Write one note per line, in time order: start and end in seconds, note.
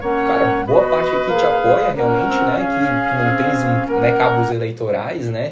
0.00 0.65 A#3
0.00 0.67 C#4
0.00 0.65 C#5
0.00 0.67 F#5
0.65 1.27 B3
0.65 1.30 F#4
0.65 1.95 B4
0.65 1.28 D#5
1.27 1.59 A#3
1.27 1.94 G#4
1.27 1.93 F5
1.65 1.94 G#3
1.94 2.27 A#3
1.94 4.52 C#4
1.94 2.58 A#4
1.94 2.60 F#5
2.27 2.59 C4
2.58 3.23 C#4
2.58 3.87 G#4
2.58 3.89 F5
3.23 3.87 C4
3.87 4.52 A#3
3.87 4.52 A#4
3.87 4.52 F#5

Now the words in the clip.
cara, boa parte aí que te apoia realmente, né? Que tu não tens um, né, cabos eleitorais, né?